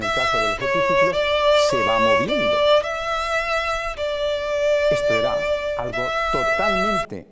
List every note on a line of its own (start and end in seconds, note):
0.01 0.58 E5
0.60 1.12 C#5
1.12 1.69 D5
1.69 2.26 C#5
2.28 2.83 D5
2.83 3.96 E5
3.96 5.92 D5
5.92 7.05 E5